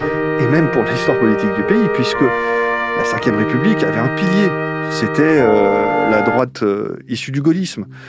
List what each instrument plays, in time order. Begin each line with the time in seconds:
0.00 tuba D#3, trombone G4, horn A#4, trumpet D#5
0.56 tuba F3
1.05 tuba G3
1.62 tuba G#3
2.12 tuba A#3, trombone F4, trumpet D5
3.19 tuba D#3, trombone G4, trumpet D#5
5.35 tuba A#3, trombone D4, trumpet F5
5.89 horn G#4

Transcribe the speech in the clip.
et même pour l'histoire politique du pays, puisque la Ve République avait un pilier c'était euh, la droite euh, issue du gaullisme.